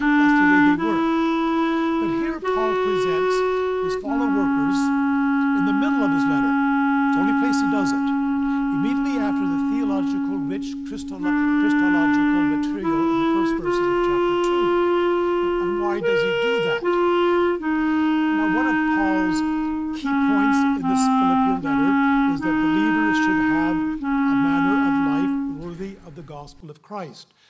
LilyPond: \new Staff \with { instrumentName = "clarinet" } { \time 4/4 \tempo 4 = 75 d'4 e'2 fis'4~ | fis'4 cis'2.~ | cis'1~ | cis'2 d'2 |
e'4 f'2. | ais'4 f'4 dis'2~ | dis'4 cis'4 c'4 cis'4 | dis'2 cis'2 | }